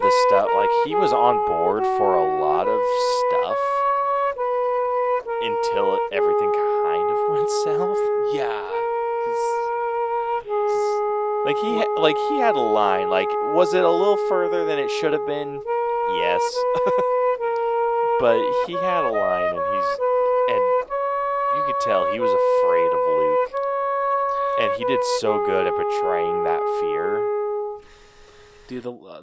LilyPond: \new Staff \with { instrumentName = "saxophone" } { \time 4/4 \tempo 4 = 69 b'8 ais'8 gis'4 fis'4 b'4 | cis''4 b'4 ais'4 gis'4~ | gis'2 ais'2 | gis'1~ |
gis'2 ais'4 b'4 | ais'4 b'8 cis''8 dis''8 cis''8 b'4 | cis''4. b'4. cis''4~ | cis''8 b'8 gis'2. | }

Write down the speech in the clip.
the stuff like he was on board for a lot of stuff until everything kind of went south. Yeah, because Like he What- like he had a line like was it a little further than it should have been? Yes. but he had a line and he's and you could tell he was afraid of Luke. And he did so good at portraying that fear. Dude, the